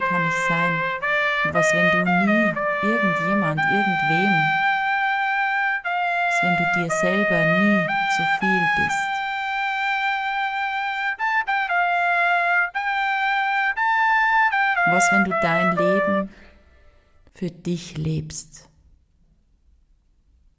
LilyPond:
\new Staff \with { instrumentName = "trumpet" } { \time 4/4 \tempo 4 = 118 c''2 d''4 dis''4 | f''8 dis''8 d''2 g''4~ | g''2.~ g''8 f''8~ | f''4. dis''2 g''8~ |
g''8 gis''4 g''2~ g''8~ | g''2 a''8 g''8 f''4~ | f''4 g''2 a''4~ | a''8 g''8 f''4 e''4 d''4 | }